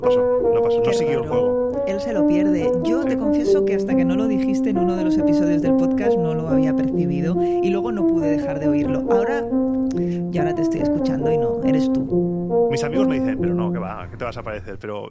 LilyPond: \new Staff \with { instrumentName = "tuba" } { \time 4/4 \tempo 4 = 139 b4 ais2 b4 | cis'4 d'4 b8 e'8 c'8 d'8 | g4 c'2 f'8 dis'8 | d'4 c'4 ais4 c'4 |
f4 f'4. e'8 d'8 cis'8 | d'8 c'8 ais4 c'4 f4 | f'8 e'8 d'8 c'8 ais4 c'4 | f4 ais4 c'4 f4 | }